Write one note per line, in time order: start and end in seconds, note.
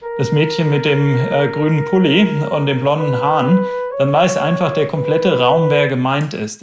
0.01 2.96 A#4
2.96 3.91 B4
3.91 4.89 C#5
4.93 5.90 B4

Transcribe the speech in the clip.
das Mädchen mit dem äh, grünen Pulli und den blonden Haaren, dann weiß einfach der komplette Raum, wer gemeint ist.